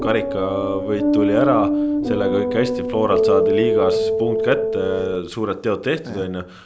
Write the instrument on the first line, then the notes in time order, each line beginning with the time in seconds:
tuba
0.00 C#4
0.99 D4
2.05 B3
3.08 A3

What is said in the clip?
karikavõit tuli ära sellega kõik hästi, Floralt saadi liigas punkt kätte, suured teod tehtud, on ju.